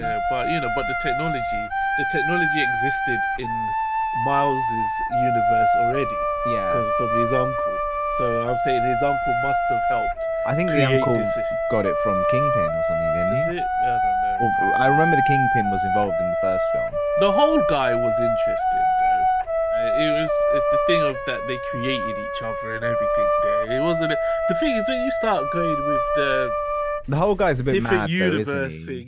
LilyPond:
\new Staff \with { instrumentName = "flute" } { \time 4/4 \tempo 4 = 71 f''2 g''2 | a''2 f''4 d''4~ | d''2 f''2 | e''2 d''4 e''4 |
fis''4 g''4. fis''8 e''4 | d''4 e''4 fis''4 e''4 | d''4 cis''2 d''4 | e''2 d''2 | }